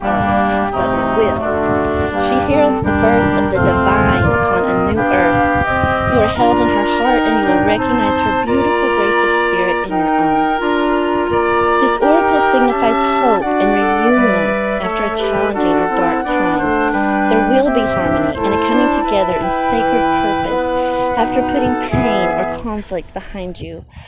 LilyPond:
<<
  \new Staff \with { instrumentName = "flute" } { \time 4/4 \tempo 4 = 85 g'2 fis'4 g'8 a'8 | ais'4 c''4 d''8 dis''8 f''4 | dis''4 ais''4 g''4 a''4 | ais''2 g''4 ais''4~ |
ais''4 g''4 a''4 fis''4 | e''2 fis''2 | g''4 e''4 a''4. g''8~ | g''4 fis''2 e''4 | }
  \new Staff \with { instrumentName = "oboe" } { \time 4/4 d'4 dis'4 d'2 | g'4 f'2 g'4~ | g'4 ais'2 c''4 | d''2 ais'2 |
d''4 ais'4 e''4 d''4~ | d''4 cis''8 b'8 a'4 d''8 c''8 | b'4 g'4 c''4 b'4~ | b'2~ b'8 a'8 gis'4 | }
  \new Staff \with { instrumentName = "clarinet" } { \time 4/4 ais4 a2 ais8 c'8 | d'4 c'4 ais8 c'8 d'4 | c'4 f'4 dis'2 | f'2 dis'4 f'4~ |
f'4 g'2 fis'8 a'8 | b'4 a'8 g'8 fis'8 e'8 d'4~ | d'4 c'8 d'8 e'2~ | e'2 dis'4 b4 | }
  \new Staff \with { instrumentName = "bassoon" } { \time 4/4 g4 c4 d4 g,4 | g4 a4 ais4 b4 | c'4 d'4 dis'8 d'8 c'4 | ais2 dis'4 d'4 |
ais4 dis'4 cis'4 d'4 | g4 a4 d'8 c'8 b8 a8 | g4 c'4 a8 d'8 e'4 | e4 b4 b,4 e4 | }
>>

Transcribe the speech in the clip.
are we? but we will. She heralds the birth of the divine upon a new earth. You are held in her heart, and you will recognize her beautiful grace of spirit in your own. This oracle signifies hope and reunion after a challenging or dark time. There will be harmony and a coming together in sacred purpose after putting pain or conflict behind you.